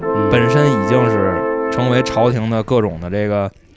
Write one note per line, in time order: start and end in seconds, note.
0.00 2.36 A3
0.00 2.35 C4
0.00 2.36 E4
0.00 2.36 A4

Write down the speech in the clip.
本身已经是成为朝廷的各种的这个